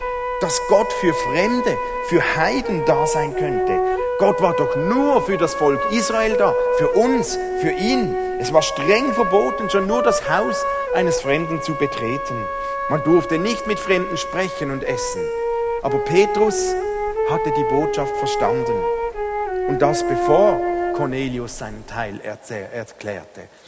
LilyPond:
\new Staff \with { instrumentName = "flute" } { \time 4/4 \tempo 4 = 91 b'1 | ais'4 fis'4 b'2 | cis''4. b'4 ais'8 fis'4~ | fis'4 cis''2 d''8 cis''8~ |
cis''8 b'8 cis''2.~ | cis''2~ cis''8 b'8 ais'4 | gis'4 fis'8 gis'8 a'4 gis'4 | ais'4 gis'8 fis'8 f'2 | }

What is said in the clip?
dass Gott für Fremde, für Heiden da sein könnte. Gott war doch nur für das Volk Israel da, für uns, für ihn. Es war streng verboten, schon nur das Haus eines Fremden zu betreten. Man durfte nicht mit Fremden sprechen und essen. Aber Petrus hatte die Botschaft verstanden. Und das bevor Cornelius seinen Teil erklärte.